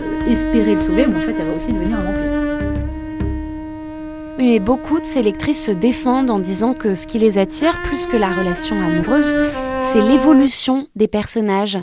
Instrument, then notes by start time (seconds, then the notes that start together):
cello
0.00 D#4
1.90 D4
2.85 D#4
7.61 F4
8.56 D#4
9.06 D4
9.52 C4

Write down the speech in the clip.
espérer le sauver, mais en fait elle va aussi devenir un vampire. Oui, mais beaucoup de ces lectrices se défendent en disant que ce qui les attire, plus que la relation amoureuse, c'est l'évolution des personnages.